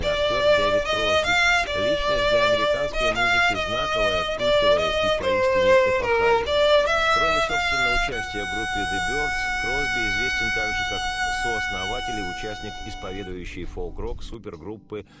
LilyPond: \new Staff \with { instrumentName = "violin" } { \time 4/4 \tempo 4 = 144 d''2 dis''4 f''4 | d''2. dis''8 f''8~ | f''8 dis''2 d''4 dis''8~ | dis''8 c''2 ais'4 d''8~ |
d''8 e''4. f''4. fis''8~ | fis''1~ | fis''1~ | fis''1 | }